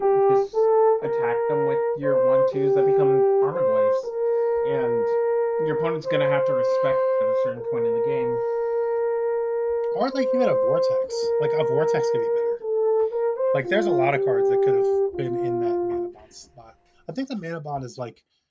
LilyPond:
\new Staff \with { instrumentName = "horn" } { \time 4/4 \tempo 4 = 119 g'4 a'4 ais'2 | c''4 g'2 c''4 | ais'1 | c''2. ais'4~ |
ais'1 | c''2 ais'2~ | ais'4 a'4 ais'8 c''8 f'4 | g'2 f'2 | }